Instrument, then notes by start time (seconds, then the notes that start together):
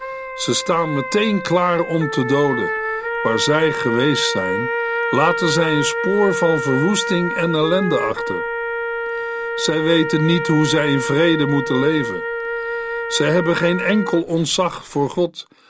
trumpet
0.00 C5
2.00 A4
3.02 A#4
7.62 G#4
8.15 A#4